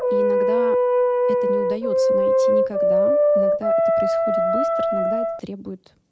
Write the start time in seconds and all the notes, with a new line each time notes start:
0.00 B4
1.81 C5
2.72 D5
3.61 E5